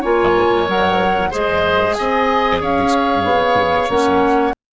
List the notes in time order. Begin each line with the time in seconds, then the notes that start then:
0.00 A#3 F4 C#5 G#5
0.66 F#3 A#4 F#5
1.30 G#3 G#4 C5 D#5
1.94 C4 D#5 G#5
2.60 C#4 C#5 F5
3.23 B3
3.89 A#3 C#4 F#5